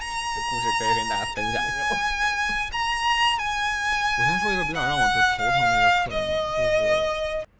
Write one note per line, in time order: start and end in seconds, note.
0.00 1.35 A#5
1.35 2.70 G#5
2.72 3.38 A#5
3.38 4.73 G#5
4.75 5.38 F#5
5.38 6.06 F5
6.10 7.45 D#5